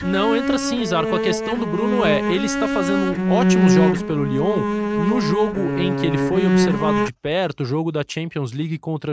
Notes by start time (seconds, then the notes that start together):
0.00 C#4
0.77 A3
1.56 G#3
2.35 C#4
3.16 F#3
3.97 G#3
5.55 C#3
6.32 F#3
6.70 G#3